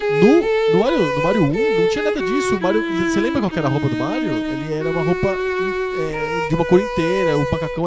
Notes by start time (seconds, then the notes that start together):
0.00 G#4
0.42 A4
0.84 B4
1.53 A4
1.95 G#4
2.18 F#4
2.60 E4
3.50 D#4
4.79 F#4
6.12 A#4
6.50 B4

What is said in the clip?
No, no, Mario, no Mario 1, não tinha nada disso. O Mario, você lembra qual era a roupa do Mario? Ele era uma roupa in- é, de uma cor inteira, o macacão